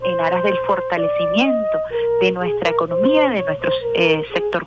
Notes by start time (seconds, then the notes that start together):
0.00 C5
0.95 D5
1.42 D#5
1.90 A#4
2.40 G#4
2.63 A#4
2.88 C5
3.35 C#5
3.60 C5
3.81 A#4
4.30 G#4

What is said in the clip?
en aras del fortalecimiento de nuestra economía, de nuestro eh, sector